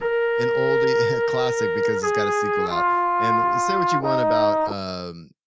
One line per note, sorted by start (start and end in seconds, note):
0.00 2.02 A#4
2.02 2.69 G#4
2.70 4.03 F4
4.03 4.70 D#4